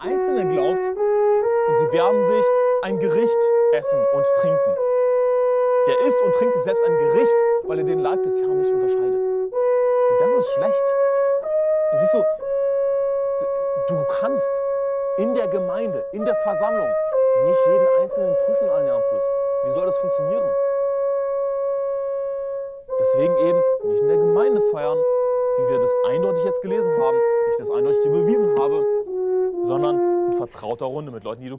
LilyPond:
\new Staff \with { instrumentName = "horn" } { \time 4/4 \tempo 4 = 63 fis'4 gis'8 ais'8 b'4 ais'4 | cis''4 b'2 ais'4 | fis'2 b'4 cis''4 | dis''4 cis''2.~ |
cis''4 dis''4 c''4 cis''4~ | cis''1 | c''4 gis'4 b'2 | ais'4 gis'4. fis'8 f'4 | }